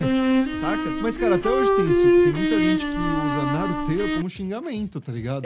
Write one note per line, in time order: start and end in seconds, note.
0.01 0.45 C4
0.45 1.16 D#4
1.18 1.41 F4
1.43 1.86 G4
1.86 2.33 F4
2.35 2.78 D#4
2.78 3.95 D4
3.98 4.22 D#4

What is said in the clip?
Saca? Mas, cara, até hoje tem isso. Tem muita gente que usa naruteiro como xingamento, tá ligado?